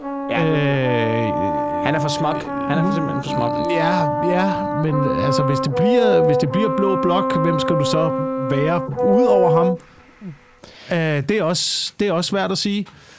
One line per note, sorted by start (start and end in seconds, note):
0.00 0.81 C#4
0.81 2.43 D4
2.45 3.25 C#4
3.25 4.87 D4
4.89 5.69 C4
5.69 6.47 B3
6.47 8.90 C4
8.95 9.76 B3